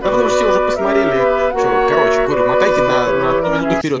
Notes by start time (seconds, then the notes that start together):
0.00 B3 F#4 B4 D5
0.75 C#4 G4 A#4 E5
1.14 B3 B4
1.50 A#3 F#4 F#5
1.57 C#5
1.90 E5
2.29 B3 B4 D5
3.04 E3 G4 C#5
3.40 C#4 A#4 D5
3.63 G#4 E5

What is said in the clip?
Да потому что все уже посмотрели. Че, короче, говорю, мотайте на, на одну минуту вперед.